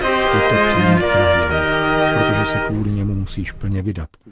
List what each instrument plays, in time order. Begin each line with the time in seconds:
0.00 cello C4 G4, trumpet C5, violin D#5
0.27 cello A#3
0.50 cello G#3 F4
0.75 cello F3
1.00 cello A#3, trumpet A#4, violin D5
1.49 cello D#3 G4, violin D#5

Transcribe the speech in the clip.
Je to příliš drahý lék, protože se kvůli němu musíš plně vydat,